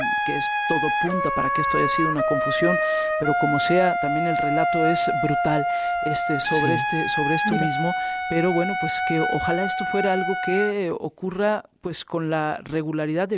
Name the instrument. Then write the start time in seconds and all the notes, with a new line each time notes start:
trumpet
0.00 G#5
1.08 C#5
2.16 D#5
3.23 F5
6.44 G#5
7.51 F#5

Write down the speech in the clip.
que es todo punta para que esto haya sido una confusión, pero como sea, también el relato es brutal este sobre Sí. este sobre esto Mira. mismo, pero bueno, pues que ojalá esto fuera algo que ocurra pues con la regularidad de